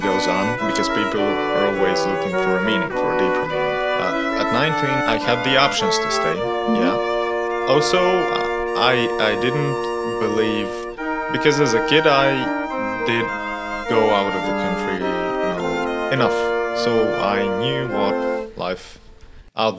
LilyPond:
<<
  \new Staff \with { instrumentName = "violin" } { \time 4/4 \tempo 4 = 104 fis''4 e''4 d''4 cis''4~ | cis''4 b'4 d''4 e''4 | fis''4 f''4 e''4 d''4~ | d''4 f''2 ais''4~ |
ais''2. g''4~ | g''2. f''4~ | f''2 dis''4 f''8 dis''8 | d''2. c''4 | }
  \new Staff \with { instrumentName = "trumpet" } { \time 4/4 b'4. ais'8 b'2 | ais'4 fis'4 b'4. a'8~ | a'4 b'4 cis''4 d''4~ | d''1~ |
d''2. ais'4~ | ais'2 c''2 | ais'4 gis'4 g'4 f'4~ | f'1 | }
  \new Staff \with { instrumentName = "saxophone" } { \time 4/4 d'4 e'4 fis'4 g'4 | fis'8 e'8 d'4 fis'4 e'4 | d'2 a'8 g'8 f'4~ | f'1~ |
f'2. dis'4~ | dis'1 | d'2 dis'4 c'4 | ais2. c'4 | }
  \new Staff \with { instrumentName = "bassoon" } { \time 4/4 b,4 cis4 d4 e4 | fis4 b,4 b4 cis'4 | d'4 gis4 a4 ais4~ | ais1~ |
ais2. dis'4 | dis4 dis'8 d'8 c'8 ais8 gis4 | ais8 gis8 g4 c'4 a4 | ais4 ais,4 ais4 a4 | }
>>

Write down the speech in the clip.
goes on, because people are always looking for a meaning, for a deeper meaning. Uh, at 19, I had the options to stay, yeah. Also, uh, I, I didn't believe, because as a kid, I did go out of the country, you know, enough. So I knew what life out